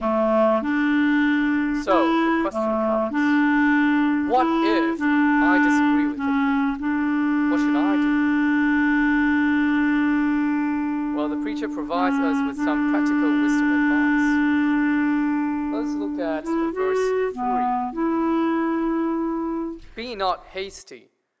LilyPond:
\new Staff \with { instrumentName = "clarinet" } { \time 4/4 \tempo 4 = 97 a4 d'2 e'4 | a4 d'2 e'4 | d'2 cis'4 d'4~ | d'1~ |
d'2.~ d'16 cis'8.~ | cis'16 d'2.~ d'8.~ | d'2~ d'8 e'8 fis'4 | b4 e'2. | }